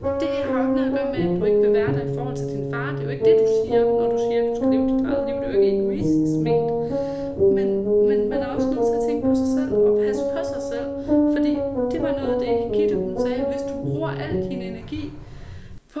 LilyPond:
\new Staff \with { instrumentName = "tuba" } { \time 4/4 \tempo 4 = 130 cis'4 c'4 cis'8 f8 gis4 | cis2. a4 | ais2 c'4 cis'4 | g4 dis4 ais4 cis'4 |
g4 gis4 cis'8 c'8 ais4 | c'4 gis4 cis'2 | d'4 cis'8 b8 cis'8 b8 ais8 gis8 | fis8 b8 cis'4 cis4 fis4 | }